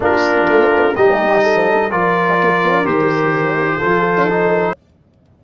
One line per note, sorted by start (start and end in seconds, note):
0.00 0.45 A#3
0.00 0.92 D4
0.00 0.95 F4
0.00 0.95 A#4
0.47 0.95 A3
0.95 1.91 G3
0.95 1.90 D#4
0.95 1.42 G4
0.95 1.90 D#5
1.42 1.90 A4
1.90 2.84 F3
1.90 2.84 F4
1.90 3.78 A#4
1.90 2.86 D5
2.84 3.79 D#3
2.84 3.79 G4
2.84 4.73 C5
3.78 4.28 F4
3.78 4.73 A4
3.84 4.73 F3
4.29 4.73 D#4